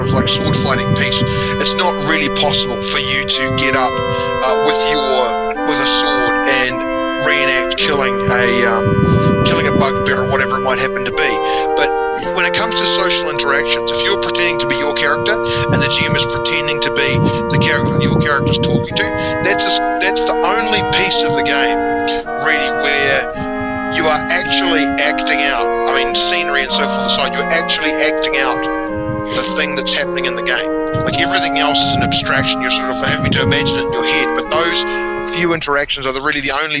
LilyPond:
<<
  \new Staff \with { instrumentName = "flute" } { \time 4/4 \tempo 4 = 54 d''2. e''4 | f''4 g''4 e''4 d''4~ | d''2 g''4 c''4 | d''1~ |
d''4 dis''8 f''8 fis''4 f''4 | dis''2 f''2 | dis''8 cis''8 dis''8 cis''8 c''4 cis''8 dis''8 | f''4 dis''4 cis''2 | }
  \new Staff \with { instrumentName = "oboe" } { \time 4/4 b'2. c''4~ | c''4 d''4 c''4 b'4~ | b'2 c''8 ais'8 a'4 | ais'1~ |
ais'4 gis'4 ais'4. gis'8 | fis'4 gis'2 cis''8 c''8 | ais'8 gis'4 g'8 gis'2~ | gis'2~ gis'8 g'8 gis'4 | }
  \new Staff \with { instrumentName = "clarinet" } { \time 4/4 g'1 | a'4 d'4 e'8 f'8 g'4~ | g'2. f'4~ | f'1~ |
f'4 dis'2 d'4 | ais4 c'4 cis'8 dis'8 f'4 | ais4 dis'2 f'8 dis'8 | cis'4 c'4 cis'8 dis'8 f'4 | }
  \new Staff \with { instrumentName = "bassoon" } { \time 4/4 g2. c'8 b8 | a4 b4 c'4 g4~ | g2 dis4 f4 | ais,2. ais4~ |
ais4 b4 ais8 gis8 ais4 | dis4 gis4 cis'8 c'8 ais8 gis8 | g8 f8 dis4 gis8 fis8 f8 dis8 | cis4 gis4 ais4 gis4 | }
>>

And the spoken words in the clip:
of like sword fighting piece, it's not really possible for you to get up uh, with your with a sword and reenact killing a um, killing a bugbear or whatever it might happen to be. But when it comes to social interactions, if you're pretending to be your character and the GM is pretending to be the character that your character is talking to, that's just, that's the only piece of the game really where you are actually acting out. I mean, scenery and so forth aside, you're actually acting out the thing that's happening in the game. Like everything else is an abstraction. You're sort of having to imagine it in your head. But those few interactions are the, really the only